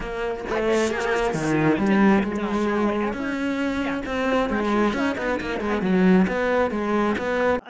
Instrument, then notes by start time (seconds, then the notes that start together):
cello
0.00 A#3
0.49 A3
0.90 A#3
1.34 D#3
1.78 G3
2.23 G#3
3.13 C#4
4.05 C4
4.49 G#3
4.93 C#4
5.17 B3
5.40 A#3
5.60 G#3
5.81 F#3
6.27 B3
6.70 G#3
7.18 B3